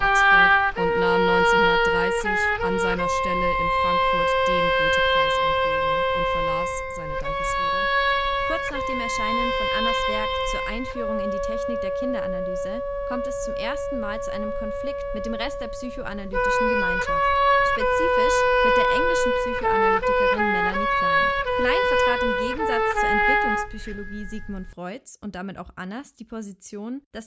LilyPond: \new Staff \with { instrumentName = "oboe" } { \time 4/4 \tempo 4 = 81 g'4 ais'2 gis'8 ais'8 | c''1~ | c''4.~ c''16 cis''2 c''16~ | c''2~ c''8. cis''4~ cis''16~ |
cis''1~ | cis''2 b'4 cis''4 | b'2~ b'8 a'8 b'8 gis'8 | cis''4 b'4. a'8 gis'4 | }